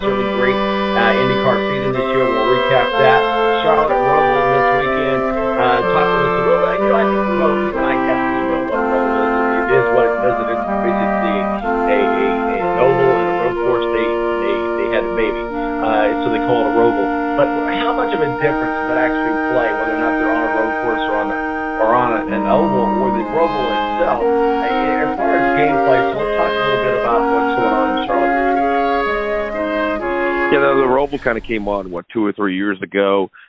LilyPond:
<<
  \new Staff \with { instrumentName = "flute" } { \time 4/4 \tempo 4 = 62 d''2 e''4 f''4 | g''8 f''8 e''4 d''2 | c''2 d''4 dis''4 | f''2 d''2 |
f''2. g''4~ | g''2. ais''4 | gis''4 fis''4 f''4 dis''4 | fis''4 f''4 dis''4 cis''4 | }
  \new Staff \with { instrumentName = "oboe" } { \time 4/4 b'2 c''2 | d''4. c''4. b'4 | g'4 f'2 g'4 | f'4 a'4 ais'2~ |
ais'1~ | ais'1 | c''4 ais'4 gis'8 ais'8 c''4 | ais'4 gis'8 cis''4 c''8 gis'4 | }
  \new Staff \with { instrumentName = "clarinet" } { \time 4/4 g'2. a'4 | g'4. a'16 ais'16 a'4 g'8 f'8 | e'4 c'4 ais2 | c'4 f'2. |
d'2. dis'4~ | dis'1~ | dis'4 cis'8 dis'8 f'8 g'8 gis'4 | cis'8 dis'8 f'16 fis'16 gis'4 dis'8 f'4 | }
  \new Staff \with { instrumentName = "bassoon" } { \time 4/4 g2 c'8 b8 a4 | b4 c'4 f4 g4 | c4 a4 ais8 gis8 g4 | a4 f4 ais2~ |
ais2. dis'4~ | dis'2. g4 | gis4 ais8 c'8 cis'4 gis4 | ais8 c'8 cis'4 gis4 cis4 | }
>>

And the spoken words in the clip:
Certainly great uh, IndyCar season this year. We'll recap that. Charlotte Roval this weekend. Uh, talk with us a little bit. You know, I think, well, you and I definitely know what Roval is. It is what it says it is. It's basically a, a, a an oval and a road course. They they they had a baby, uh, so they call it a Roval. But how much of a difference does that actually play, whether or not they're on a road course or on or on an oval or the Roval itself? As far as gameplay, so let's talk a little bit about what's going on in Charlotte this weekend. Yeah, the, the Roval kind of came on what two or three years ago,